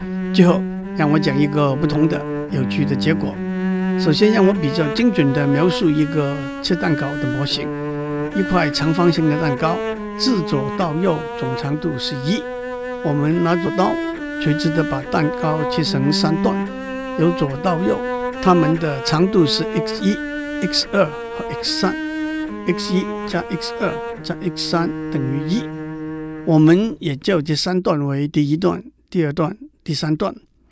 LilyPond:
\new Staff \with { instrumentName = "cello" } { \time 4/4 \tempo 4 = 72 fis4 g4 d4 g,4 | fis4 g8 a8 b4 cis'4 | d'4 d4 d'8 cis'8 b8 a8 | gis4 ais4 b2 |
e'4 d'4 b4 g4 | c'4 b4 c'8 ais8 a4 | d'4 ais4 dis'4 gis4 | ais4 dis2. | }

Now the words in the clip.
最后，让我讲一个不同的有趣的结果。首先，让我比较精准地描述一个切蛋糕的模型：一块长方形的蛋糕，自左到右总长度是一。我们拿着刀垂直的把蛋糕切成三段，由左到右，它们的长度是 x 一、x 二和 x 三。x 一加 x 二加 x 三等于一，我们也叫这三段为第一段、第二段、第三段。